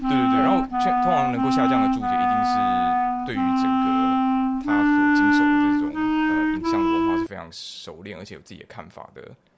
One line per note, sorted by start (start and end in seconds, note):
0.00 0.66 C4
0.70 1.33 B3
1.33 1.98 C4
1.98 3.30 B3
3.33 4.64 C4
4.64 5.92 D4
5.92 6.58 D#4
6.60 7.26 E4